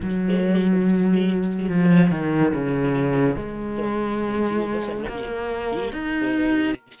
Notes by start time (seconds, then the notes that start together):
0.02 F#3
1.69 F3
2.10 D#3
2.53 C#3
3.36 G#3
5.08 A#3
5.92 D#4